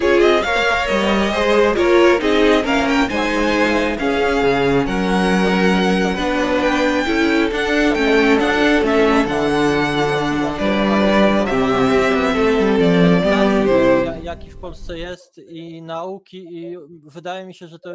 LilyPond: <<
  \new Staff \with { instrumentName = "violin" } { \time 4/4 \tempo 4 = 136 cis''8 dis''8 f''4 dis''2 | cis''4 dis''4 f''8 g''8 gis''4~ | gis''4 f''2 fis''4~ | fis''2. g''4~ |
g''4 fis''4 g''4 fis''4 | e''4 fis''2. | d''2 e''2~ | e''4 d''2 c''4 | }
  \new Staff \with { instrumentName = "violin" } { \time 4/4 gis'4 cis''2 c''4 | ais'4 gis'4 ais'4 c''4~ | c''4 gis'2 ais'4~ | ais'2 b'2 |
a'1~ | a'1 | b'2 g'2 | a'2 g'2 | }
  \new Staff \with { instrumentName = "viola" } { \time 4/4 f'4 ais'2 gis'4 | f'4 dis'4 cis'4 dis'4~ | dis'4 cis'2.~ | cis'2 d'2 |
e'4 d'4 cis'4 d'4 | cis'4 d'2.~ | d'2 c'2~ | c'2 b4 e'4 | }
  \new Staff \with { instrumentName = "cello" } { \time 4/4 cis'8 c'8 ais4 g4 gis4 | ais4 c'4 ais4 gis4~ | gis4 cis'4 cis4 fis4~ | fis2 b2 |
cis'4 d'4 a4 d'4 | a4 d2. | g2 c4 c'8 b8 | a8 g8 f4 g4 c4 | }
>>